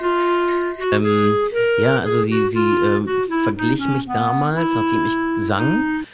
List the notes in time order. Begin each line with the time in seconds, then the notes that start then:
0.00 F4
0.77 F#4
1.01 G#4
1.51 A#4
2.02 G#4
2.28 F#4
2.51 F4
3.03 F#4
3.27 E4
3.55 D#4
3.76 C#4
4.05 B3
4.52 E4
5.53 D#4